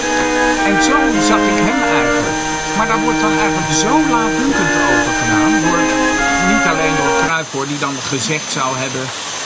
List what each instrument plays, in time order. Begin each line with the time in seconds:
0.00 cello B3 D#4, oboe G#4, trumpet G#5
0.55 cello A#3, oboe G4, trumpet G5
1.12 cello G#3, oboe C5, trumpet F5
1.67 cello A#3 D4, oboe A#4
2.22 cello D#3 D#4, trumpet G5
4.50 cello D4 F4, trumpet G#5
5.04 cello D#4, trumpet G5
5.61 cello C4, oboe G#4, trumpet G#5
6.15 cello C#4, trumpet F5
6.73 cello A#3, oboe C#5, trumpet G5
7.03 oboe A#4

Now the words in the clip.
En zo zag ik hem eigenlijk. Maar daar wordt dan eigenlijk zo laatdunkend over gedaan. Door, niet alleen door Cruijff hoor, die dan gezegd zou hebben...